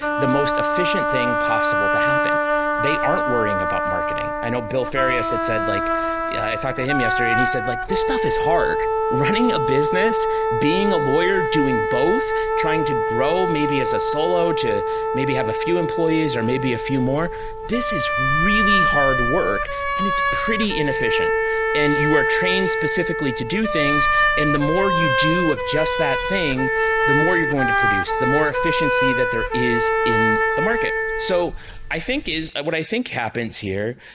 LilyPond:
\new Staff \with { instrumentName = "oboe" } { \time 4/4 \tempo 4 = 61 d'1~ | d'4 e'2 fis'4 | a'1~ | a'1~ |
a'2 d''2 | cis''4 a'2. | d''4 c''4 b'4 a'4 | g'8 a'8 b'4 a'2 | }